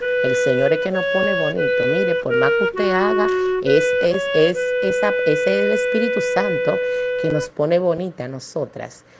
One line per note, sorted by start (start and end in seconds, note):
0.00 0.91 B4
0.92 1.56 C#5
1.56 2.24 B4
2.27 2.73 A#4
2.73 3.63 F#4
3.63 4.08 B4
4.09 4.54 C#5
4.54 7.49 B4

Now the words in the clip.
El Señor es que nos pone bonito. Mire, por más que usted haga, es, es, es, esa, es el Espíritu Santo que nos pone bonita a nosotras.